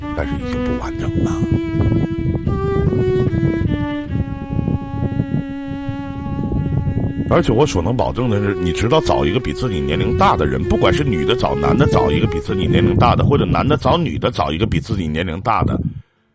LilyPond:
\new Staff \with { instrumentName = "viola" } { \time 4/4 \tempo 4 = 147 d'8 cis'8 b4 e'2~ | e'2 g'4 fis'4 | e'4 d'4 cis'2~ | cis'1~ |
cis'1 | fis'2 f'4 fis'4~ | fis'2 f'4 fis'4 | gis'4 a'4 gis'8 fis'8 f'4 | }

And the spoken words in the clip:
但是已经不完整了。而且我所能保证的是，你知道找一个比自己年龄大的人，不管是女的找男的，找一个比自己年龄大的，或者男的找女的找一个比自己年龄大的。